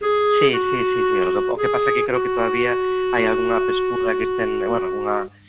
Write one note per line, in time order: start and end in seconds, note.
0.01 0.51 G#4
0.51 1.55 F#4
1.55 2.08 G#4
2.11 5.26 F#4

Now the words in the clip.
Sí, sí, sí, sí. O, o que pasa que creo que todavía hai algunha pescura que estén, bueno, algunha